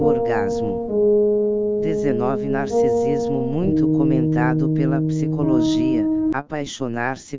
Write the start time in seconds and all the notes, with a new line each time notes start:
0.00 A#3
0.88 G#3
2.70 A#3
3.63 D#3
5.41 D#4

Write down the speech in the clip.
orgasmo. 19 Narcisismo muito comentado pela psicologia. Apaixonar-se